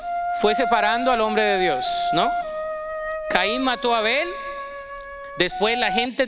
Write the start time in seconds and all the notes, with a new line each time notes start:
0.00 F5
1.23 F#5
1.84 F5
2.42 D#5
3.62 C#5
5.48 F#5